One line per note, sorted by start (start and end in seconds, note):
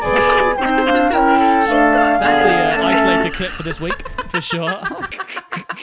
0.00 0.57 B3
0.00 0.55 G#4
0.00 0.55 D5
0.00 0.56 G#5
0.56 1.12 C4
0.56 0.85 D#4
0.56 1.11 C5
0.56 0.83 G5
0.85 1.11 D4
0.85 1.12 F5
1.11 1.66 C#4
1.11 1.65 E4
1.11 1.38 A#4
1.11 1.66 G5
1.39 2.19 A4
1.65 2.20 A3
1.65 2.21 D4
1.65 2.75 F5
2.19 2.72 D3
2.19 2.74 B3
2.19 2.73 G#4
2.72 3.26 A3
2.72 3.29 C#4
2.72 3.31 A4
2.72 3.30 E5